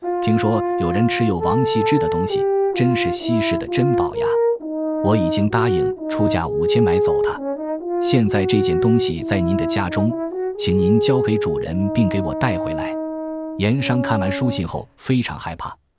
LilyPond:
\new Staff \with { instrumentName = "horn" } { \time 4/4 \tempo 4 = 131 f'2. a'4~ | a'4 g'4 f'4 e'4 | f'4 ais'4 dis'2 | fis'4 dis'4 gis'2 |
cis'8 dis'8 f'4 fis'2 | e'4. dis'8 e'8 fis'8 gis'4~ | gis'4. dis'2~ dis'8~ | dis'2 cis'2 | }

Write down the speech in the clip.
：“听说有人持有王羲之的东西，真是稀世的珍宝呀！我已经答应出价五千买走它。现在这件东西在您的家中，请您交给主人，并给我带回来。”盐商看完书信后非常害怕，